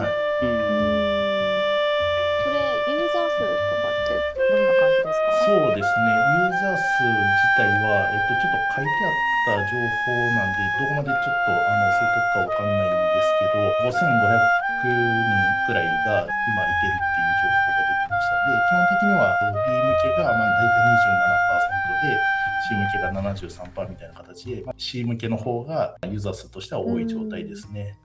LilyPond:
\new Staff \with { instrumentName = "clarinet" } { \time 4/4 \tempo 4 = 83 d''1~ | d''2 c''4 dis''4 | f''4 g''2.~ | g''16 ais''4 gis''2 f''8.~ |
f''4~ f''16 dis''2 f''8.~ | f''16 g''2~ g''16 gis''4 g''8~ | g''4 f''2 dis''4 | f''2 g''2 | }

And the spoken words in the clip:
はい、ううん。んこれユーザー数とかってどんな感じですか？そうですね、ユーザー数自体は、えっと、ちょっと書いてあった情報なんで、どこまでちょっとあの正確かわかんないんですけど、5500 人くらいが今いてるっていう情報が出てました。で、基本的には B 向けがまあ大体27%で、C 向けが73%みたいな形で、まあ C 向けの方がユーザー数としては多い状態ですね。